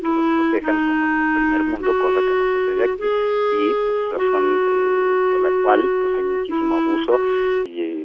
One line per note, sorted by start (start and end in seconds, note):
0.00 0.59 E4
0.60 1.78 D#4
1.80 2.97 F#4
2.98 4.16 G#4
4.16 6.47 F#4
6.47 7.06 E4
7.07 7.66 F#4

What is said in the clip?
que los protejan, como en el primer mundo, cosa que no sucede aquí, y pues razón eh, por la cual pues hay muchísimo abuso y